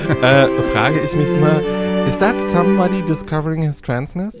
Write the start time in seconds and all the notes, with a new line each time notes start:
0.00 C3 E4 G4 C5
1.09 F3 F4 A4
1.62 F#3 D4 D5
2.18 G3 G4 B4